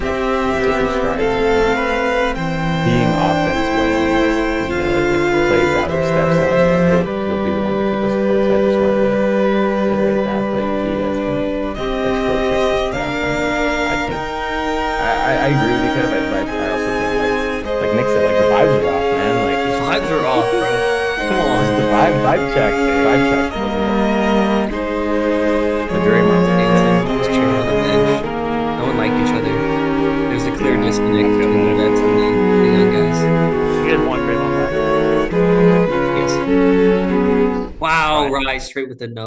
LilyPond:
<<
  \new Staff \with { instrumentName = "violin" } { \time 4/4 \tempo 4 = 51 e''4 f''4 g''2 | f''4 e''4 d''2~ | d''2 dis''4 f''4 | g''2 gis''4 dis''4 |
f''4 fis''2 f''4 | dis''4 c''4 cis''4 dis''4 | ais'2 gis'2~ | gis'4 cis''4 b'4 a'8 gis'8 | }
  \new Staff \with { instrumentName = "violin" } { \time 4/4 g'4 a'8 b'8 c''2~ | c''8 b'8 c''4 b'2~ | b'2 g'4 ais'4~ | ais'2 gis'4 c''4 |
cis''2 c''4 gis'4 | ais'4 gis'2.~ | gis'4 g'4 dis'2 | gis'8 fis'8 f'8 fis'8 gis'8 f'8 cis'4 | }
  \new Staff \with { instrumentName = "viola" } { \time 4/4 c'2~ c'8 d'8 e'4 | f'4 g'2.~ | g'4 d'4 c'4 d'4 | dis'2. gis'4~ |
gis'4 ais'4 dis'4 cis'4 | ais4 dis'4 gis8 ais8 c'8 gis8 | ais8 b8 cis'4 b2~ | b4. a8 gis8 cis'4 b8 | }
  \new Staff \with { instrumentName = "cello" } { \time 4/4 c'8 b8 a4 e4 a4 | d4 e8 f8 g2~ | g2 c'4 ais4 | dis'4 cis'4 c'4 gis4 |
cis'4 ais4 gis4 cis'4 | g4 gis4 f4 c8 cis8 | dis2 gis,4 gis8 fis8 | e8 dis8 cis8 dis8 f8 cis8 fis4 | }
>>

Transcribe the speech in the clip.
like him taking strides and him being offense when you know if klay's out or steph's out you know he'll he'll be the one to keep us afloat so i just wanted to iterate that but he has been atrocious this playoff run and i think i i, I agree with you kev I, but i also think like like nick said like the vibes are off man like the vibes are off bro Come on. Just the vibe vibe check. Vibe check wasn't the but Draymond, like dancing, you said, no one was cheering on the bench. No one liked each other. There's a clear yeah, disconnect between that, the vets and the, the young guys. You guys want Draymond back? Yes. Wow, Ryan, Ryan straight with the no.